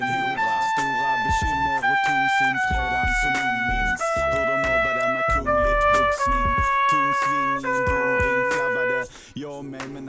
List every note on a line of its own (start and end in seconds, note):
0.00 0.36 G5
0.36 1.81 A5
1.82 2.54 G5
2.54 3.99 F#5
3.99 5.43 E5
5.45 6.17 D5
6.18 7.62 C#5
7.63 9.08 B4